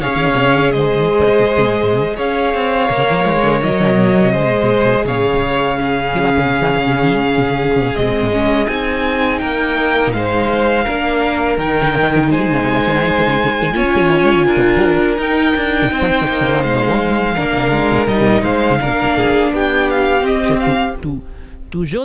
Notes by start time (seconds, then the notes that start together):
0.00 C#4 G#4 C#5 F5
0.71 G#3 C5 D#5
2.16 C#4 C#5 F5
2.54 C4
2.88 A#3 A#4
3.24 G#3
3.62 F#3 D#5
4.32 G#3 G#4 C5
5.06 C#3 C#5 F5
5.78 C#4 G#4
7.94 G#3 C4 D#5
8.31 C#4
8.67 C4 D#4 G#5
9.38 A#3 A#4 G5
10.12 G#3 C5 F5
10.84 A#3 D4 A#4
11.57 D#3 D#4 G5
12.29 G#3 C5 G#5
13.73 C#4 F4 C#5
14.45 D4 A#4
15.16 D#4 G5
15.55 D4
15.91 C4 C5
16.27 A#3
16.62 G#3 F5
17.34 A#3 D4 A#4
17.71 G#3
18.07 G3 D#4 D#5
18.42 G#3 C5 F5
18.78 A#3 D4 A#4
19.16 G#4
19.51 B3 G4 G5
19.90 F5
20.21 C4 D#5
20.59 F5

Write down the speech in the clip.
la tengo como muy, muy, muy persistente, ¿no? El Facundo dentro de 10 años, dentro de 20, dentro de 30. ¿Qué va a pensar de mí si yo dejo de hacer esto ahora? Eh, hay una frase muy linda en relación a esto que dice, en este momento vos te estás observando a vos mismo a través de tus recuerdos, desde el futuro. O sea, tu, yo